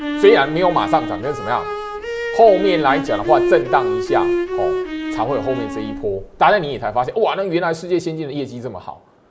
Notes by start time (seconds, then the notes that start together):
0.00 D4
0.40 D#4
1.23 G#4
2.03 A#4
2.46 D#4
2.85 C#4
3.06 D#4
3.24 F4
3.66 F#4
4.07 F4
4.47 F#4
4.85 D#4
5.26 C#4